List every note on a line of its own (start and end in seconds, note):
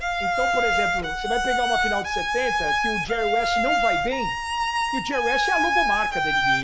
0.00 1.02 F5
1.03 2.04 F#5
2.04 3.06 G#5
3.08 4.10 F5
4.10 5.12 A#5
5.12 6.12 G#5
6.12 6.62 G5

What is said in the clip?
Então, por exemplo, você vai pegar uma final de 70 que o Jerry West não vai bem, e o Jerry West é a logomarca da NBA.